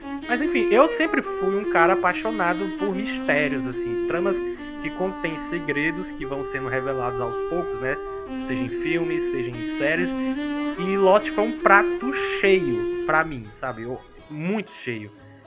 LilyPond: \new Staff \with { instrumentName = "viola" } { \time 4/4 \tempo 4 = 145 cis'8 dis'8 f'4 ais'8 gis'8 g'4 | f'4 dis'4.~ dis'16 d'16 c'4~ | c'4 f'2 d'4~ | d'2. g'4~ |
g'1 | c'4 f'2 dis'4 | c'4 d'4 g'4 dis'4 | f'4 g'4 f'2 | }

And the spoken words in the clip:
Mas enfim, eu sempre fui um cara apaixonado por mistérios, assim, tramas que contêm segredos que vão sendo revelados aos poucos, né? Seja em filmes, seja em séries. E Lost foi um prato cheio para mim, sabe? Muito cheio.